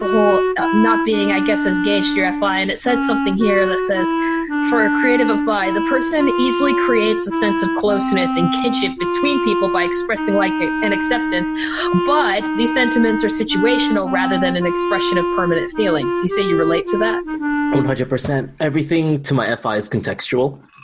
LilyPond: \new Staff \with { instrumentName = "clarinet" } { \time 4/4 \tempo 4 = 107 fis'4 e'4 d'2~ | d'4 cis'4 fis'4 e'4 | d'2 e'4 f'4~ | f'4 e'4 c'2 |
f'2 dis'2~ | dis'4 f'4 dis'2 | d'4 c'4 f'2 | dis'8 f'8 g'4 f'8. dis'16 d'4 | }